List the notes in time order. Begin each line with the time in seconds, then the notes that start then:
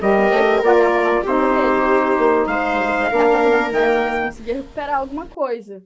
0.00 G3 G4 A#4 D#5
0.30 A3
0.61 A#3 F4 D5
1.22 C4 D#4 G4 C5
2.18 A#3
2.46 G#3 C5 F5
3.10 A#3 D4 A#4
3.70 D#3 A#3 G5